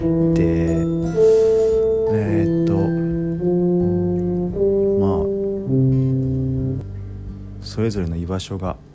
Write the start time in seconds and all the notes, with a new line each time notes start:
0.00 E3
1.13 A3
2.25 E3
3.38 F3
4.54 G3
5.66 C3